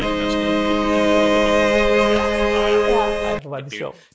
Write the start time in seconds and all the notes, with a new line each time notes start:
0.00 G#3 D#4 C5 D#5
1.70 G#4